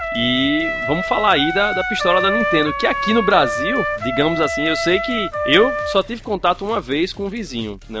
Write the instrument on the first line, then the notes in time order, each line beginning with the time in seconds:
trumpet
0.00 E5
1.34 F#5
1.99 D5
2.65 C#5
3.33 D5
4.00 E5
5.32 D5